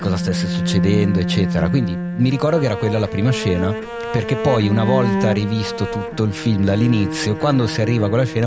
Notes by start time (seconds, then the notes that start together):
0.00 F3
2.29 A#3
3.06 A3
3.83 A#3
4.21 A3
4.62 G3
5.36 A#3
6.12 D#3